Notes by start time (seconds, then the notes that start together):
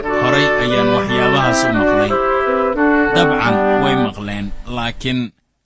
0.00 D3 A4 D5
0.07 F#4
0.69 G3 G4 B4
1.06 F#4 A4
1.39 C4 E4 G4 E5
1.72 D4 F#4 D5
2.07 E4 G4 C5
2.44 C4 B4
2.74 D4 F#4 A4
3.09 D3 C4
3.43 G3 B3 D4 G4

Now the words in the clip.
horay ayaan waxyaabahaas u maqlay. Dabcan way maqleen laakiin